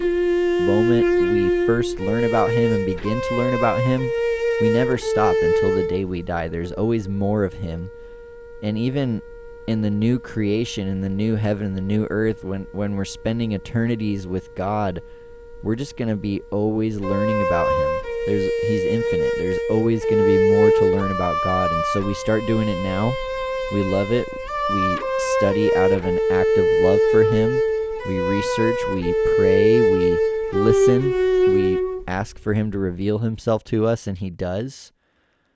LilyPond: \new Staff \with { instrumentName = "viola" } { \time 4/4 \tempo 4 = 60 f'2 ais'4 c''4 | ais'4 a'4 ais'2~ | ais'1~ | ais'1~ |
ais'4 c''4 ais'2 | a'4 d''4 c''2~ | c''8 d''8 c''8 ais'8 a'2 | b'4 a'4. g'8 fis'4 | }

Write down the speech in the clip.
moment we first learn about him and begin to learn about him, we never stop until the day we die. There's always more of him. And even in the new creation, in the new heaven, the new earth, when, when we're spending eternities with God, we're just going to be always learning about him. There's he's infinite. There's always going to be more to learn about God, and so we start doing it now. We love it. We study out of an act of love for him. We research, we pray, we listen, we ask for him to reveal himself to us and he does.